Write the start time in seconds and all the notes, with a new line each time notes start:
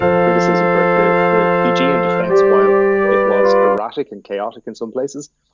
0.00 F3 A4 C5 F5
2.27 G3 G4 D5
3.03 B4
3.42 F4